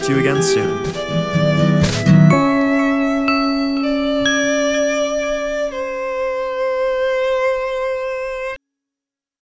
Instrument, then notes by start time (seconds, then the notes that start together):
violin
0.00 G4
0.94 D5
1.93 E5
3.82 D5
5.71 C5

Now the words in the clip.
to you again soon.